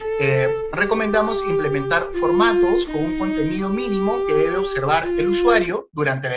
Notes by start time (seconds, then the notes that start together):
0.00 A4
0.74 G4
2.13 F4
2.87 D#4
3.58 G4
5.03 F4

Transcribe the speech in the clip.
eh, recomendamos implementar formatos con un contenido mínimo que debe observar el usuario durante la